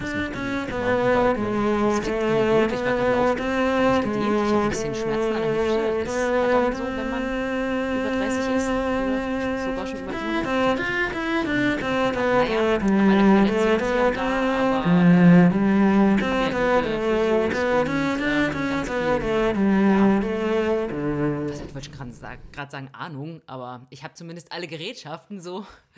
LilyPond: \new Staff \with { instrumentName = "cello" } { \time 4/4 \tempo 4 = 89 d'8 cis'8 b4 gis4 a4 | b4 c'4 gis4 a4~ | a4 b4 c'2~ | c'2. e'8 c'8 |
f'8 e'8 d'8 c'8 b8 a8 g4 | a8 b8 c'4 f4 g4 | c'8 b8 a4 b8 cis'8 d'8 cis'8 | b8 a8 g4 a4 d4 | }